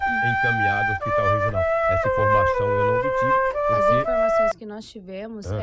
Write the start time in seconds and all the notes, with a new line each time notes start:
0.00 G5
1.00 D5
1.53 E5
2.03 C5
2.53 B4
3.02 C5
3.53 D5
4.04 E5